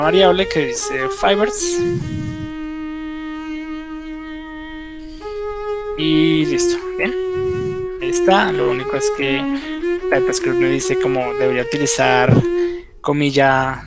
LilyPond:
\new Staff \with { instrumentName = "viola" } { \time 4/4 \tempo 4 = 150 gis'4 ais'4 gis'8 g'8 gis'4 | f'4 dis'2.~ | dis'1~ | dis'4 gis'2 fis'4 |
f'4 fis'2. | f'4 fis'4 gis'4 cis'4 | dis'8 f'8 fis'4 f'4 fis'4 | gis'4 ais'4 gis'8. fis'16 f'4 | }